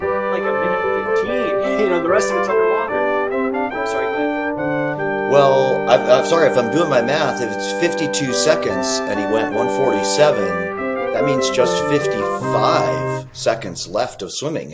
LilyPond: <<
  \new Staff \with { instrumentName = "trumpet" } { \time 4/4 \tempo 4 = 145 d''1 | e''4 d''4 c''4 d''4 | e''8 f''8 g''2 fis''4 | g''1~ |
g''1~ | g''4 a''2 g''4~ | g''4 d''4 e''8 f''16 g''16 f''8 e''8 | d''2 c''2 | }
  \new Staff \with { instrumentName = "horn" } { \time 4/4 b'4 c''4 b'8 c''8 d''4~ | d''8 c''8 b'4 a'4 g'4~ | g'4 a'4. ais'8 c''4 | ais'1~ |
ais'2 b'2 | d''4 e''4 d''8 a'8 b'4~ | b'2 c''2~ | c''4 b'4 g'2 | }
  \new Staff \with { instrumentName = "trombone" } { \time 4/4 g'4 a'2 g'4~ | g'4. f'8 e'4 d'4 | c'8 d'8 e'4 d'2~ | d'1~ |
d'1 | g'2 fis'4 d'4~ | d'4 g'2 c'4 | a'4 g'8 f'8 dis'2 | }
  \new Staff \with { instrumentName = "tuba" } { \time 4/4 g4. fis8 g8 a8 b8 g8 | c'4 g4 a4 b4 | c'4 cis'4 d'4 d4 | g1~ |
g1 | b4 c'4 d'4 g4~ | g2 c'8 b8 a8 g8 | f8 d8 g4 c2 | }
>>